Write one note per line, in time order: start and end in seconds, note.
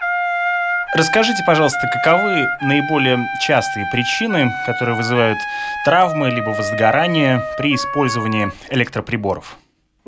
0.00 0.86 F5
0.87 1.71 G5
1.71 2.57 F5
2.58 4.28 G5
4.28 5.14 F#5
5.14 6.00 G#5
6.00 7.70 D#5
7.70 8.56 C#5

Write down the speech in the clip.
Расскажите, пожалуйста, каковы наиболее частые причины, которые вызывают травмы либо возгорание при использовании электроприборов?